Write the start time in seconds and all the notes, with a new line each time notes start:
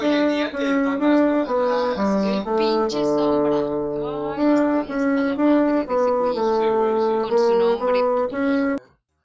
0.00 D4
0.53 C#4
0.99 D4
1.46 B3
1.96 G3
2.44 A3
2.89 D3
4.35 D4
4.88 C#4
5.36 D4
5.87 B3
6.34 A3
7.28 A#3
7.78 B3
8.31 C#4